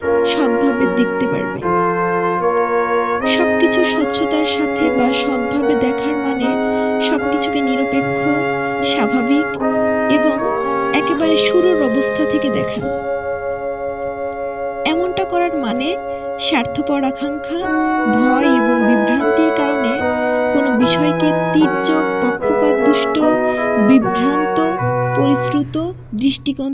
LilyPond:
<<
  \new Staff \with { instrumentName = "trumpet" } { \time 4/4 \tempo 4 = 75 ais'2 c''4 cis''4 | dis''4 f''2 fis''4~ | fis''4 f''2. | dis''4 cis''4 dis''2 |
f''1~ | f''2 fis''4 gis''4 | fis''2 gis''4 fis''4 | e''4 dis''4 cis''4 b'4 | }
  \new Staff \with { instrumentName = "horn" } { \time 4/4 f'4 ais'4 a'4 ais'4 | gis'2. ais'4 | gis'1~ | gis'4 g'4 c''2 |
cis''1~ | cis''2~ cis''8 b'4. | cis''4 b'2 ais'4 | gis'4 fis'8 gis'8 ais'4 b'4 | }
  \new Staff \with { instrumentName = "trombone" } { \time 4/4 cis'2 f'2 | dis'4 cis'2. | dis'4 cis'2. | dis'4~ dis'16 cis'8. gis'2~ |
gis'1~ | gis'2 fis'4 e'8 dis'8 | e'4 dis'4 e'8 dis'8 cis'4 | b8 cis'8 dis'8 e'8 fis'2 | }
  \new Staff \with { instrumentName = "tuba" } { \time 4/4 ais4 fis4 f4 ais4 | c'4 cis'4 b4 ais4 | c'4 cis'4 cis4 cis'4 | c'4 ais4 gis2 |
cis'1~ | cis'2 dis'4 e'4 | a4 b4 e4 fis4 | gis8 ais8 b4 fis4 b,4 | }
>>